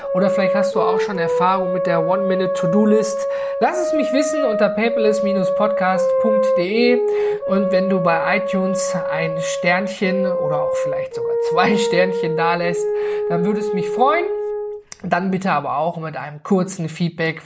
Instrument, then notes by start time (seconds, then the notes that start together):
horn
0.00 C#5
0.72 A4
1.11 B4
1.47 C#5
3.69 D#5
4.82 C#5
5.92 C5
6.67 G#4
7.39 C#5
10.01 C5
11.11 A#4
12.60 G#4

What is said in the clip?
Oder vielleicht hast du auch schon Erfahrung mit der One-Minute-To-Do-List. Lass es mich wissen unter paperless-podcast.de und wenn du bei iTunes ein Sternchen oder auch vielleicht sogar zwei Sternchen da lässt, dann würde es mich freuen. Dann bitte aber auch mit einem kurzen Feedback.